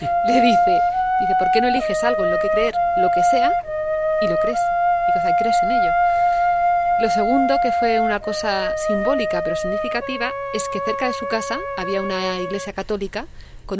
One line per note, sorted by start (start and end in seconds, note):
0.00 0.90 F5
0.90 1.79 F#5
1.79 2.69 D#5
2.71 3.62 F5
3.63 4.52 D#5
4.52 8.16 F5
8.21 9.99 D#5
9.99 12.72 C#5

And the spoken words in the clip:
le dice, dice, ¿por qué no eliges algo en lo que creer, lo que sea, y lo crees? Y, cosa, y crees en ello. Lo segundo, que fue una cosa simbólica pero significativa, es que cerca de su casa había una iglesia católica con